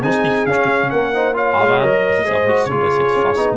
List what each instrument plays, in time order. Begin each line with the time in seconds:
0.00 tuba C4, trombone D#4, horn G#4, trumpet G#5
0.46 tuba C#4, trombone C#4, trumpet F5
0.90 tuba A#3, horn A#4, trumpet F#5
1.13 trombone D#4, horn C5
1.33 trombone F4, horn C#5, trumpet F5
1.58 tuba G#3
1.79 tuba F#3, trombone A#4, trumpet D#5
2.22 tuba G#3, trombone G#4, horn C5
2.47 trombone F#4
2.64 tuba C#3, trombone F4, horn G#4, trumpet C#5
3.15 tuba C#4
3.36 tuba B3, trombone D#4